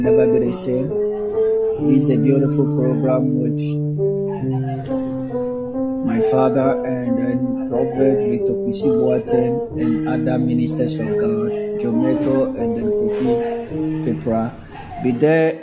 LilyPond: \new Staff \with { instrumentName = "tuba" } { \time 4/4 \tempo 4 = 136 a4 fis4 gis4 a4 | d1~ | d4 g4 c4 c'4 | b4 c'4 a4 b4 |
c'4. ais8 gis4 g4 | a4 ais4 dis2~ | dis4 gis2 dis'8 d'8 | c'8 ais8 gis4 ais4 dis4 | }